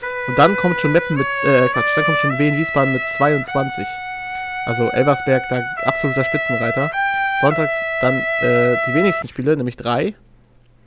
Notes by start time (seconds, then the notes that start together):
0.02 B4
1.16 C#5
1.73 D5
2.30 E5
3.47 F#5
5.76 E5
6.92 G5
7.50 E5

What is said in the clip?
Und dann kommt schon Meppen mit, äh, Quatsch, dann kommt schon Wien Wiesbaden mit 22. Also Elversberg, da absoluter Spitzenreiter. Sonntags dann äh, die wenigsten Spiele, nämlich drei.